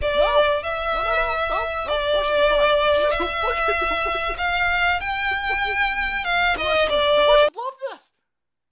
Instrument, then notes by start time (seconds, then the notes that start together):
violin
0.01 D5
0.63 E5
1.88 D5
3.11 E5
4.38 F5
5.00 G5
6.24 F5
6.57 D#5
6.89 D5